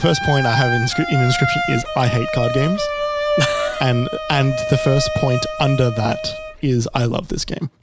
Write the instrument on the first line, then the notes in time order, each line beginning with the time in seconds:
violin
0.00 G5
0.90 F5
1.85 D#5
2.77 D5
3.73 D#5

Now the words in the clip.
first point I have in, in inscription is I hate card games, and and the first point under that is I love this game.